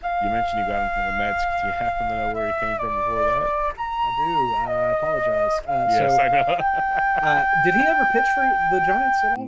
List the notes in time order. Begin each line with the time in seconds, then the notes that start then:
0.02 F5
2.34 E5
2.78 D5
3.77 A#5
4.66 D#5
5.65 F5
6.58 G5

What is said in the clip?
You mentioned you got him from the Mets. Do you happen to know where he came from before that? I do. I apologize. Uh, yes, so, I know. uh, did he ever pitch for the Giants at all?